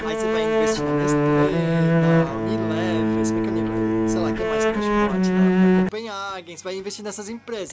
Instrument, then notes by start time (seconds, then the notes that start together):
cello
0.00 A3
0.76 D3
1.51 E3
2.28 A2
4.37 A3
4.74 G#3
5.10 F#3